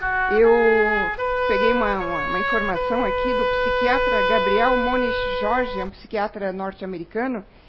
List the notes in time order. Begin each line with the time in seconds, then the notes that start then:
0.00 F#4
0.43 G#4
1.17 B4
1.99 C#5
2.74 B4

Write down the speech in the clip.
eu peguei uma, uma, uma, informação aqui do psiquiatra Gabriel Moniz Jorge, um psiquiatra norte-americano,